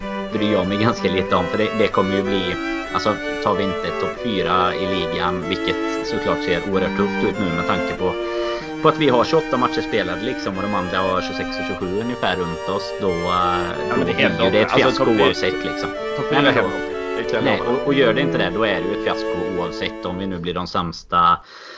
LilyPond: <<
  \new Staff \with { instrumentName = "violin" } { \time 4/4 \tempo 4 = 94 d''2 e''4 fis''8 g''8~ | g''8 fis''4 e''4 d''4.~ | d''8 e''4 fis''4 g''4 f''8~ | f''8 d''4 g''2~ g''8~ |
g''8 gis''4 g''4 ais''4.~ | ais''8 c'''8 ais''8 a''8 g''4 a''8 g''8 | fis''4 e''4 fis''8 e''8 d''4~ | d''4 cis''2. | }
  \new Staff \with { instrumentName = "violin" } { \time 4/4 b'8 c''8 d''8 b'4 cis''8 d''8 e''8~ | e''4 d''4 cis''8 b'4.~ | b'8 a'2 ais'4 c''8~ | c''8 ais'2.~ ais'8~ |
ais'8 c''8 d''8 dis''4 d''4.~ | d''2. e''4 | d''4.~ d''16 b'16 a'2 | gis'4 a'2. | }
  \new Staff \with { instrumentName = "viola" } { \time 4/4 g'2. fis'4 | e'8 fis'16 g'16 a'4 g'8 fis'4 g'8 | fis'8 e'4 d'2 c'8~ | c'8 f'4 dis'2~ dis'8~ |
dis'4. c'4 g'4.~ | g'4 f'8 fis'8 g'8 fis'8 e'4 | fis'8 g'8 a'4 fis'2 | e'1 | }
  \new Staff \with { instrumentName = "cello" } { \time 4/4 g8 a8 b8 g8 c'8 a8 b4 | cis'8 d'4 a4 b4.~ | b8 cis'4 d'4 g4 a8~ | a8 ais4 dis4 dis'4 d'8~ |
d'8 c'2 ais4.~ | ais4. a8 b4 cis'4 | d'4 a4 d'8 cis'8 b4 | e4 a2. | }
>>